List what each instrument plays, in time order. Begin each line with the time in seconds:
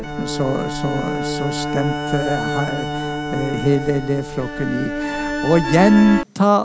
0.00 cello D3, viola D4, violin A4 F#5
4.40 cello D4
5.00 violin A5
5.63 cello C#4, viola E4